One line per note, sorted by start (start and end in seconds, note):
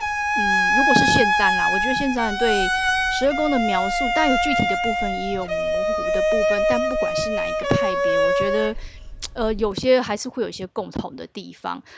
0.00 2.17 G#5
2.17 3.26 F#5
3.30 5.47 F5
5.47 7.63 D#5
7.63 8.72 C#5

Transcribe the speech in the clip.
嗯，如果是现在啦，我觉得现在对。十二宫的描述，但有具体的部分，也有模糊的部分。但不管是哪一个派别，我觉得，呃，有些还是会有一些共同的地方。